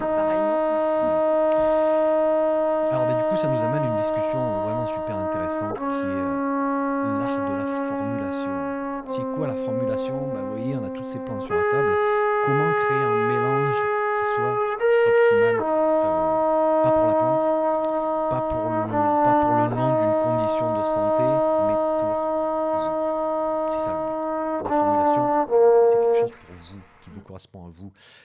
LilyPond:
\new Staff \with { instrumentName = "trombone" } { \time 4/4 \tempo 4 = 73 dis'1~ | dis'2. cis'4~ | cis'2. c'4~ | c'2 gis'2~ |
gis'2 ais'4 dis'4~ | dis'2. d'4 | dis'1~ | dis'2 d'4 ais4 | }